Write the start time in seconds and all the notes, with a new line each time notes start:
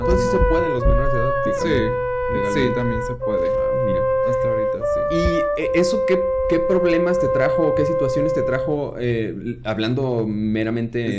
0.00 B4
0.79 C#5
1.58 B4
3.20 C5
4.80 D5
5.60 C5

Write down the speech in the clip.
Entonces sí se puede los menores de edad. sí. legalmente. Sí, también se puede. Ah, mira. Hasta ahorita sí. ¿Y eh, eso qué, qué problemas te trajo, qué situaciones te trajo, eh, hablando meramente